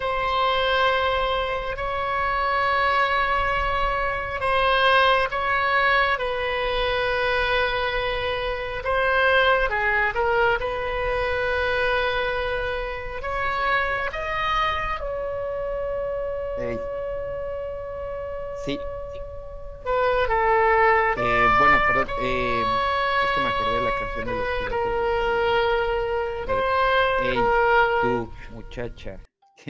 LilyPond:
\new Staff \with { instrumentName = "oboe" } { \time 4/4 \tempo 4 = 68 c''2 cis''2~ | cis''4 c''4 cis''4 b'4~ | b'2 c''4 gis'8 ais'8 | b'2. cis''4 |
dis''4 cis''2.~ | cis''2~ cis''8 b'8 a'4 | d''4 cis''2~ cis''8 b'8 | ais'2 c''4 ais'4 | }